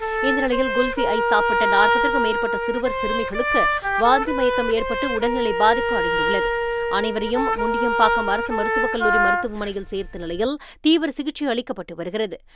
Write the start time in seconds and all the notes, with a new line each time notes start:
0.00 A4
0.51 C5
0.96 A#4
2.83 C5
3.33 D5
3.82 G4
4.03 A4
4.26 B4
4.76 C5
5.20 A#4
7.33 A4
7.57 A#4
8.49 A4
8.99 F4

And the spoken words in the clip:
இந்த நிலையில் குல்ஃபி ஐஸ் சாப்பிட்ட நாற்பதற்கும் மேற்பட்ட சிறுவர் சிறுமிகளுக்கு வாந்தி மயக்கம் ஏற்பட்டு உடல்நிலை பாதிப்பு அடைந்துள்ளது. அனைவரையும் முண்டியம்பாக்கம் அரசு மருத்துவக் கல்லூரி மருத்துவமனையில் சேர்த்த நிலையில் தீவிர சிகிச்சை அளிக்கப்பட்டு வருகிறது.